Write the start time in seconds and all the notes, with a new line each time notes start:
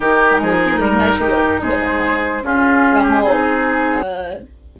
0.00 D#3 D#4 G4 A#4
0.42 F3 G#4
0.79 G3 A#4
1.18 D#3 G4
1.61 G#3 G#4 C5
2.42 C#4 F4 G#4
3.02 G4
3.23 C4 D#4 G#4